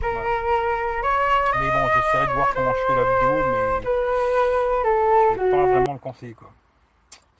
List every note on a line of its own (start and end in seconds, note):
0.01 1.02 A#4
1.02 1.52 C#5
1.52 2.27 D#5
2.27 2.53 C#5
2.54 3.81 C5
3.84 4.84 B4
4.84 5.34 A4
5.36 5.86 F#4